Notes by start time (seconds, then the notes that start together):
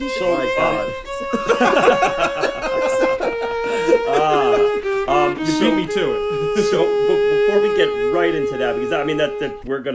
0.00 C5
1.05 C#5
2.65 C5
3.23 A#4
4.28 G#4
4.83 G4
5.08 F4
5.37 D#4
5.87 G#4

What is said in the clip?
No, so, my God. Um, uh, um, you so, beat me to it. so, but before we get right into that, because I mean that, that we're going